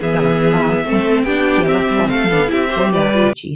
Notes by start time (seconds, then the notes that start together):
0.00 E3 B3 G#4 E5
0.84 A3 C4 A4
1.23 B3 D4 G4 G5
1.64 C4 E5
1.89 G3
2.09 A3 A4 F5
2.30 B3 D4
2.46 C4 E4 G4 E5
2.69 G4 C5
2.93 G3 B4 D5
3.13 F4